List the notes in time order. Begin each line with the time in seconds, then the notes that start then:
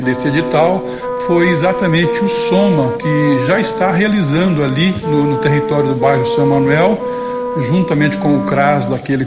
0.00 B2
0.99 B3
2.00 A#3
3.00 B3
3.49 A3
4.02 G#3
5.00 A3
5.97 A#3
6.97 B3
7.96 G3